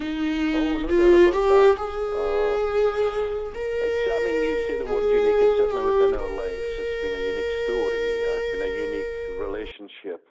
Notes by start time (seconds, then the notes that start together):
0.00 D#4
0.89 F4
1.32 G4
1.76 G#4
3.54 A#4
4.86 G#4
5.70 G4
6.19 A#4